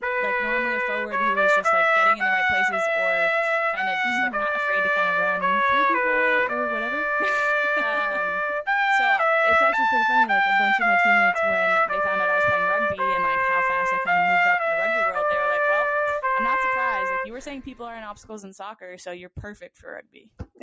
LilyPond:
\new Staff \with { instrumentName = "trumpet" } { \time 4/4 \tempo 4 = 111 b'2 cis''8 d''8 e''4 | fis''4 e''2 fis''4 | d''2 cis''4 b'4 | d''1 |
g''4 e''4 a''4 g''4 | f''4 e''4 d''2 | c''2 f''4 e''4 | d''2 c''2 | }